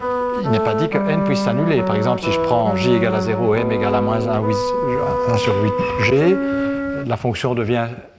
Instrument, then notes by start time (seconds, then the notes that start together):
bassoon
0.00 B3
0.43 A3
0.91 G3
1.75 F#3
2.21 E3
2.63 F#3
3.53 B2
4.40 B3
6.18 C#4